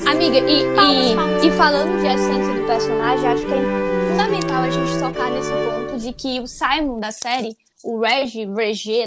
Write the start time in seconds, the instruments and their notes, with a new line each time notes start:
0.00 cello C3, viola E4, violin G4 C5
0.84 cello F#3, viola D4, violin A4 D5
1.70 cello G3, violin G4 B4
2.57 cello D3, violin A4
2.98 violin F#4
3.42 cello G3, violin G4 B4
3.84 cello F#3
4.27 cello E3, viola E4, violin C#5
5.13 cello D3, viola A3, violin F#4 D5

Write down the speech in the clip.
Amiga, e, Palmas, e, palmas, e palmas. falando de essência do personagem, acho que é fundamental a gente tocar nesse ponto de que o Simon da série, o Reg, Regé,